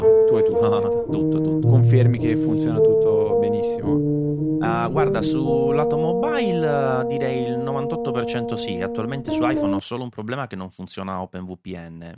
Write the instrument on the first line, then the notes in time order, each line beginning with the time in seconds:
tuba
0.00 A3
0.52 A#3
1.08 D#3
1.62 A#2
2.18 D#3
2.75 A3
3.28 A#3
3.83 D3
4.37 D#3
4.63 F3
4.94 G3
5.17 D#3
5.44 A#3
9.27 D#4
9.55 D4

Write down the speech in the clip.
Tutto. Tu hai tutto. Ah, tutto, tutto. Confermi che funziona tutto benissimo? Uh, guarda, sul lato mobile uh, direi il 98% sì. Attualmente su iPhone ho solo un problema che non funziona OpenVPN.